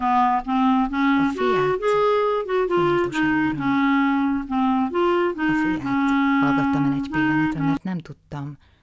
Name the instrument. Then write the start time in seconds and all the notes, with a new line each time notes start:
clarinet
0.00 B3
0.45 C4
0.89 C#4
1.34 F#4
1.79 G#4
2.45 F#4
2.67 F4
3.10 D#4
3.56 C#4
4.47 C4
4.91 F4
5.34 D#4
5.82 C#4
7.09 D#4
7.55 C#4